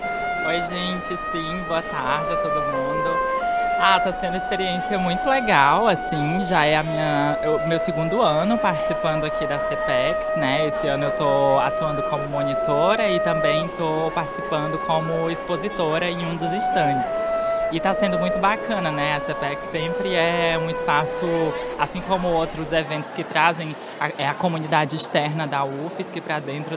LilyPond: \new Staff \with { instrumentName = "flute" } { \time 4/4 \tempo 4 = 88 f''4 dis''2 d''4 | c''4 f''4 fis''2~ | fis''2 e''2 | dis''1~ |
dis''2 e''4 dis''4 | cis''1 | fis''4 e''4 dis''4 cis''4~ | cis''4 b'2. | }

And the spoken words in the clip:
Oi, gente, sim, boa tarde a todo mundo. Ah, tá sendo uma experiência muito legal, assim, já é a minha, o meu segundo ano participando aqui da CPEX, né? Esse ano eu tô atuando como monitora e também tô participando como expositora em um dos estandes. E está sendo muito bacana, né? A CPEC sempre é um espaço, assim como outros eventos que trazem a, é a comunidade externa da UFSC para dentro